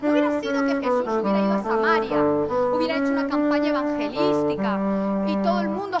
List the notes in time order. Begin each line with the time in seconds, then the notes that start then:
0.01 D4
0.43 C#4
0.82 B3
1.05 A3
1.22 G3
1.63 A3
2.09 D3
2.48 B3
2.89 C#4
3.29 D4
4.14 D3
4.56 G3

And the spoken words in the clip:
No hubiera sido que Jesús hubiera ido a Samaria, hubiera hecho una campaña evangelística y todo el mundo